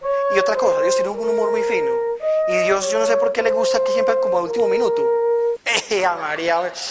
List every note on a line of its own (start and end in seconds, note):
0.02 0.54 C#5
0.54 1.09 C5
1.14 2.20 A#4
2.20 2.75 D#5
2.78 3.34 C#5
3.35 4.45 C5
4.45 5.56 A#4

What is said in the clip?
Y otra cosa, Dios tiene un humor muy fino. Y Dios, yo no sé por qué le gusta que siempre como a último minuto. Eh, María,